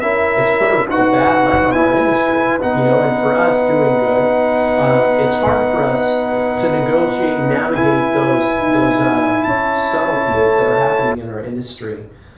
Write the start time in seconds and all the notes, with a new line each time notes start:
0.00 C#4 E4 A#4 E5
0.89 D#4 F#4 B4 F#5
1.71 E4 G#5
2.60 B3 D#4 F#5
7.74 E4 G#5
8.58 D#4
9.42 C#4 C#5 A5
10.32 A3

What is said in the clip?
it's put a, a bad light on our industry. You know, and for us doing good, um, it's hard for us to negotiate and navigate those those um, subtleties that are happening in our industry,